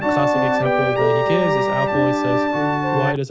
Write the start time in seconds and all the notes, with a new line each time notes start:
0.00 D4 F#4 D5 A5
0.33 C4
0.61 B3 G4 G5
0.96 A3 A#5
1.26 G3
1.87 D4 A5
2.51 D3 F#4
2.82 C5